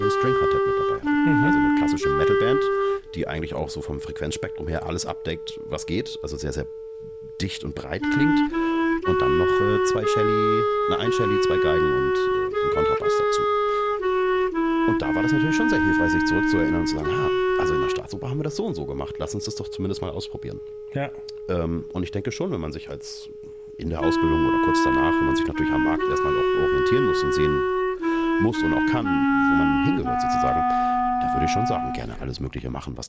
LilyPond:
\new Staff \with { instrumentName = "clarinet" } { \time 4/4 \tempo 4 = 60 g'4 d'4 g'4 a'4~ | a'1 | d'8 e'8 fis'4 gis'4 fis'4~ | fis'8 gis'16 a'16 gis'4 fis'8 e'8 dis'4~ |
dis'4 fis'4 gis'2~ | gis'1 | e'4. dis'8 fis'2 | e'8 dis'8 cis'4 b2 | }